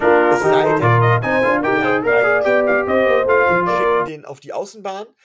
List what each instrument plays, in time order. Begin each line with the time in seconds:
0.00 tuba A#3, trombone D4, horn F4, trumpet A#4
0.40 tuba D#3, trombone D#4, horn G4
0.61 horn A4, trumpet C5
0.80 tuba A#2, trombone F4, horn A#4, trumpet D5
1.01 trumpet D#5
1.21 tuba C4, trombone D#4, horn C5, trumpet G#5
1.43 tuba D4, trombone F4
1.61 tuba D#4, trombone G4, horn A#4, trumpet G5
1.82 trombone G#4, horn C5
2.03 tuba A#3, trombone A#4, horn D5, trumpet F5
2.23 trombone G#4
2.43 tuba B3, trombone G4, trumpet G5
2.66 trumpet F5
2.86 tuba C4, horn C5, trumpet D#5
3.06 tuba A#3
3.25 tuba A3, trombone F4, trumpet F5
3.49 tuba F3
3.65 tuba A#3, horn A#4, trumpet D5